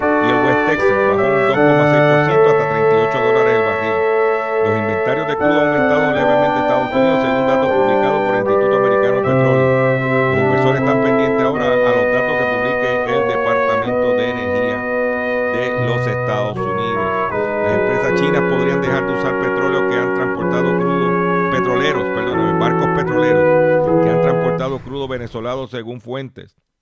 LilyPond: <<
  \new Staff \with { instrumentName = "trumpet" } { \time 4/4 \tempo 4 = 78 d''4. e''8 fis''4 e''4~ | e''2. fis''4 | g''2. d''4 | e''2. dis''4~ |
dis''4 cis''4 dis''2~ | dis''4. cis''4 b'4.~ | b'8 ais'2 b'8 cis''4~ | cis''8 b'8 a'4 b'4 gis'4 | }
  \new Staff \with { instrumentName = "horn" } { \time 4/4 a'4 b'8 cis''8 d''4 cis''4~ | cis''2. d''4~ | d''4 c''4. b'4. | c''4 g'4 a'4 b'4~ |
b'4 cis''4 b'2~ | b'4. ais'4 gis'4.~ | gis'8 fis'2 gis'4. | fis'2. e'4 | }
  \new Staff \with { instrumentName = "trombone" } { \time 4/4 fis'4 g'4 a'2~ | a'1 | d'4 e'4 d'4 g'4~ | g'4 c'8 d'8 e'4 fis'4~ |
fis'1~ | fis'2 e'8 dis'4 cis'8~ | cis'1~ | cis'2 b2 | }
  \new Staff \with { instrumentName = "tuba" } { \time 4/4 d'4 g4 d4 a4~ | a2. d'8 c'8 | b4 c'4 g2 | c2 c'4 b4~ |
b4 ais4 b2~ | b8 b,4 fis4 gis8 fis8 f8~ | f8 fis2 f4. | fis4 e4 dis4 e4 | }
>>